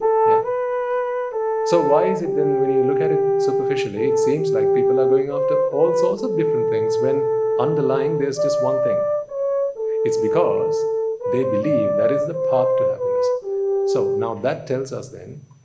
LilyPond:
\new Staff \with { instrumentName = "horn" } { \time 4/4 \tempo 4 = 134 a'4 b'2 a'4~ | a'4 g'2.~ | g'8. a'4 g'2 c''16~ | c''8. b'4 a'2~ a'16~ |
a'2~ a'8. d''4~ d''16~ | d''8. cis''4 a'2~ a'16~ | a'4 b'8 c''8 d''4. c''8~ | c''4 b'4 g'2 | }